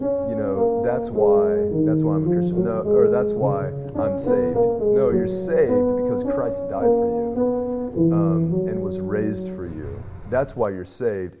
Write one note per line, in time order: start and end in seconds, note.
0.00 0.55 C#4
0.55 1.12 A#3
1.14 1.70 G#3
1.70 2.25 D#3
2.25 2.53 F3
2.56 2.84 F#3
2.84 3.40 G#3
3.40 3.94 C#3
3.94 4.23 C#4
4.26 4.54 B3
4.54 4.79 A#3
4.79 5.08 G#3
5.10 5.67 F#3
5.68 6.24 B3
6.24 6.80 C#4
6.80 7.35 A#3
7.35 7.92 B3
7.96 8.50 E3
8.50 9.63 F#3